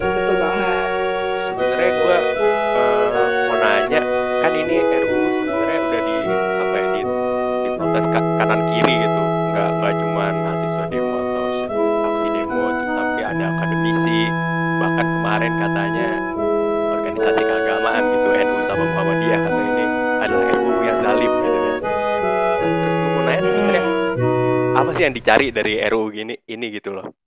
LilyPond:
<<
  \new Staff \with { instrumentName = "clarinet" } { \time 4/4 \tempo 4 = 77 cis''2 dis''4 e''4 | fis''8 e''8 dis''4 b'4 e''4~ | e''4 dis''4 e''2~ | e''2 dis''4 e''4 |
fis''4 gis''2.~ | gis''4 e''4 fis''2 | gis''4 fis''4. e''8 dis''8 cis''8 | dis''8 e''8 cis''2 b'4 | }
  \new Staff \with { instrumentName = "clarinet" } { \time 4/4 ais'2 b'2 | cis''4 b'2. | ais'4 b'2.~ | b'1~ |
b'1~ | b'2 cis''4 b'4~ | b'2 fis'2 | b'2 ais'4 fis'4 | }
  \new Staff \with { instrumentName = "saxophone" } { \time 4/4 fis'2. gis'4 | fis'2 gis'8 fis'8 e'4 | fis'2 gis'2~ | gis'2 fis'4 e'4~ |
e'8 dis'8 e'2.~ | e'2. dis'4 | e'4 dis'4 cis'4 dis'4 | gis'2 fis'8 e'8 dis'4 | }
  \new Staff \with { instrumentName = "tuba" } { \time 4/4 fis2 b8 ais8 gis4 | ais4 b4 e'8 dis'8 cis'4 | fis4 b4 e2~ | e2 b4 gis4 |
b4 e2.~ | e8 fis8 gis4 a4 b4 | e4 b4 ais4 b8 ais8 | gis8 fis8 e4 fis4 b,4 | }
>>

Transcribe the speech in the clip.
betul banget. Sebenarnya gue uh, mau nanya kan ini RUU sebenarnya udah di apa ya di diprotes kanan kiri gitu. Nggak nggak cuman mahasiswa demo atau aksi demo tapi ada akademisi. Bahkan kemarin katanya organisasi keagamaan gitu NU sama Muhammadiyah kata ini adalah RUU yang zalim gitu kan. Nah terus gue mau nanya sebenarnya mm. apa sih yang dicari dari RUU gini ini gitu loh?